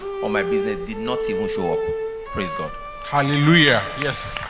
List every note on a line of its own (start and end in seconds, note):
0.00 0.90 G4
0.92 2.25 A4
2.25 2.66 C#5
2.66 4.45 D5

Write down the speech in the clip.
on my business did not even show up. Praise God. Hallelujah. Yes.